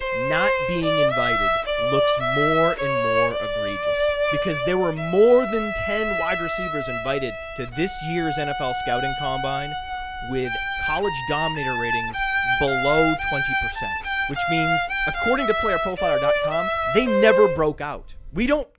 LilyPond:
\new Staff \with { instrumentName = "violin" } { \time 4/4 \tempo 4 = 109 c''4. d''8 e''4 d''4 | e''4 cis''4 d''2~ | d''4 e''2.~ | e''2 fis''2~ |
fis''2. g''4 | ais''4 a''4 g''4 f''4 | g''4 a''8 g''8 f''4 g''8 f''8 | e''4 d''4 e''4 c''4 | }